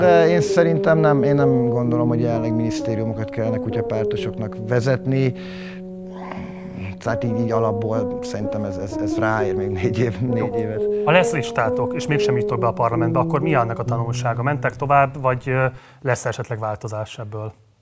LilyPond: \new Staff \with { instrumentName = "tuba" } { \time 4/4 \tempo 4 = 130 gis4 g4 gis4 ais4 | dis4 dis'4 cis'4. b8 | ais8 gis8 fis2.~ | fis2.~ fis16 cis'8 b16~ |
b16 ais4 b4 cis'4 dis'8 e'16~ | e'16 fis'4 fis4 b8 ais8 gis8.~ | gis16 ais4 b4 gis4 fis8. | e4 fis4 b,2 | }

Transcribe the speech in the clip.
Tény, de én szerintem nem, én nem gondolom, hogy jelenleg minisztériumokat kellene kutyapártosoknak vezetni tehát így, így alapból szerintem ez, ez, ez ráér még négy, év, négy évet. Ha lesz listátok, és mégsem jutok be a parlamentbe, akkor mi annak a tanulsága? Mentek tovább, vagy lesz esetleg változás ebből?